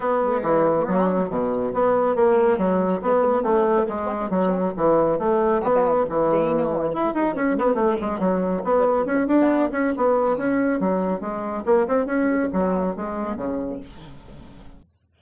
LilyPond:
\new Staff \with { instrumentName = "bassoon" } { \time 4/4 \tempo 4 = 139 b4 e4 fis4 b,4 | b4 ais4 fis4 b4 | a4 gis4 fis4 e4 | a4 b4 e2 |
e'8 dis'8 cis'8 b8 a8 gis8 fis4 | b4 cis'8 d'4 cis'8 b4 | cis'4 fis4 gis4 ais8 c'8 | cis'4 fis4 gis4 cis4 | }